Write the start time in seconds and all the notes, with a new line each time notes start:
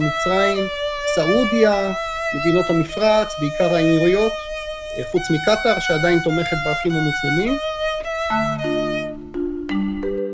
0.00 E5
0.55 D5
1.71 E5
2.89 D#5
5.15 F#5
6.28 F5
6.89 F#5
7.46 D#5
8.04 E5
8.58 D#5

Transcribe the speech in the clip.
מצרים, סעודיה, מדינות המפרץ, בעיקר האמירויות, חוץ מקטאר, שעדיין תומכת באחים המוסלמים.